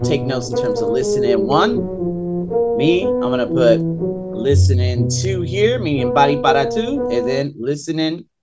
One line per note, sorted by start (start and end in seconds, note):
0.00 0.49 B2
0.52 0.75 B3
0.75 0.99 A#3
0.99 1.23 G#3
1.23 1.47 G3
1.47 1.72 G#3
1.75 1.98 F#3
1.98 2.48 F3
2.50 3.00 A#3
3.01 3.48 B3
3.48 3.97 E3
3.99 4.48 F#3
4.48 4.95 F#2
4.95 5.95 B2
5.97 6.44 B3
6.44 6.94 A#3
6.96 7.42 B3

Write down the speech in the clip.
take notes in terms of listening. One, me, I'm going to put listening two here, meaning body para two, and then listening